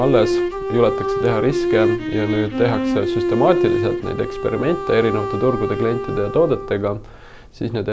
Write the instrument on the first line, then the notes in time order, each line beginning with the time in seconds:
viola
0.00 F4
0.50 G4
1.51 F4
1.98 D#4
2.50 C4
3.00 F4
4.03 G4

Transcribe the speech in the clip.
alles juletakse teha riske ja nüüd tehakse süstemaatiliselt neid eksperimente erinevate turgude, klientide ja toodetega, siis need